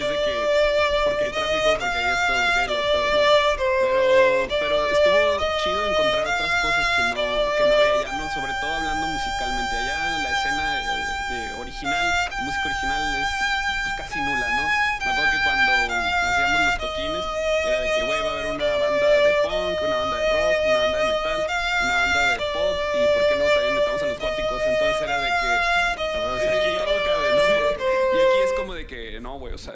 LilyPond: \new Staff \with { instrumentName = "violin" } { \time 4/4 \tempo 4 = 67 d''4. dis''8 f''4 d''4 | c''4 d''4 dis''4 f''4 | d''4 g''2.~ | g''4~ g''16 f''8 g''2 gis''16~ |
gis''8. g''4 f''4 dis''4~ dis''16~ | dis''8. d''4 dis''2~ dis''16 | f''4 d''2 dis''4 | f''4 dis''4 d''4 c''4 | }